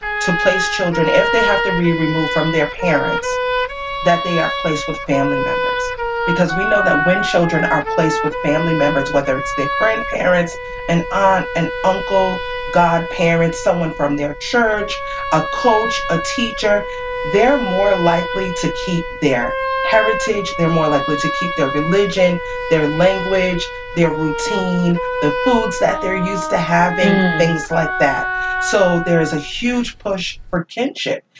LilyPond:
\new Staff \with { instrumentName = "oboe" } { \time 4/4 \tempo 4 = 65 gis'4 ais'4 b'4 ais'8 b'8 | cis''4. b'4 ais'8 fis'4 | gis'8 a'8 b'4 cis''4 b'4~ | b'1 |
cis''2 b'2~ | b'4 c''4 cis''2 | b'2 ais'4 b'4 | dis'4 gis'4 fis'2 | }